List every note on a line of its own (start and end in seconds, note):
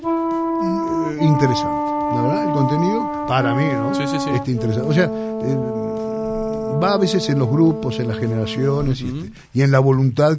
0.00 1.11 E4
1.13 3.34 D4
3.34 4.45 C#4
4.47 8.88 A3